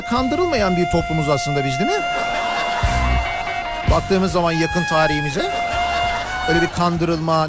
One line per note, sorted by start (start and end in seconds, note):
0.00 4.45 F5
4.45 5.35 G#5
5.37 6.25 F5
6.25 6.70 F#5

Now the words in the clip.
kandırılmayan bir toplumuz aslında biz değil mi? Baktığımız zaman yakın tarihimize öyle bir kandırılma